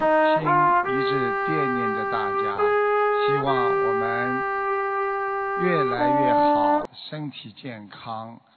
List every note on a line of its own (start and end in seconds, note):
0.00 0.42 D#4
0.45 0.84 F4
0.84 2.55 G4
2.58 3.43 G#4
3.46 5.98 G4
5.98 6.83 D4